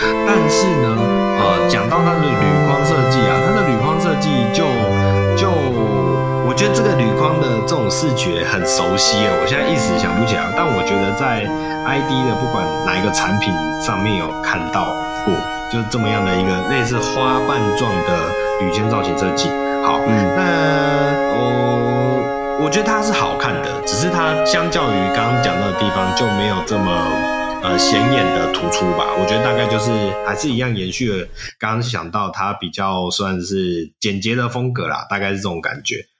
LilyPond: <<
  \new Staff \with { instrumentName = "violin" } { \time 4/4 \tempo 4 = 63 c''4 d''4 e''2 | d''2 c''2~ | c''4 e''4 f''2 | g''2. fis''4~ |
fis''8. f''8 fis''8 gis''2 f''16~ | f''1~ | f''4 dis''4 f''4 fis''4 | gis''4 f''4 dis''2 | }
  \new Staff \with { instrumentName = "violin" } { \time 4/4 a'4 b'4 c''2~ | c''4 b'4 g'2~ | g'4 c''2 ais'4~ | ais'1~ |
ais'4.~ ais'16 gis'4 c''4 cis''16~ | cis''1~ | cis''4 dis''4 cis''2 | dis''4 cis''4 c''2 | }
  \new Staff \with { instrumentName = "saxophone" } { \time 4/4 e'4 f'4 g'2~ | g'4. f'8 e'2~ | e'4 g'4 c'4 d'4 | dis'1~ |
dis'8. cis'4 dis'4 gis'4~ gis'16~ | gis'1~ | gis'2. ais'4 | dis'4 f'8 fis'8 gis'2 | }
  \new Staff \with { instrumentName = "double bass" } { \time 4/4 a4 g8 f8 e8 d8 c4 | g4 g,4 c2~ | c4 c'8 ais8 a4 ais4 | dis2.~ dis8. dis'16~ |
dis'8. ais4 c'4 gis4 cis'16~ | cis'1~ | cis'4 c'4 cis'8 c'8 ais4 | c'4 cis'4 gis2 | }
>>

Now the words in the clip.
但是呢，呃，讲到它的铝框设计啊，它的铝框设计就就，我觉得这个铝框的这种视觉很熟悉啊，我现在一时想不起来，但我觉得在 ID 的不管哪一个产品上面有看到过，就这么样的一个类似花瓣状的铝圈造型设计。好，嗯，那哦，我觉得它是好看的，只是它相较于刚刚讲到的地方就没有这么。呃，显眼的突出吧，我觉得大概就是还是一样延续了刚刚想到它比较算是简洁的风格啦，大概是这种感觉。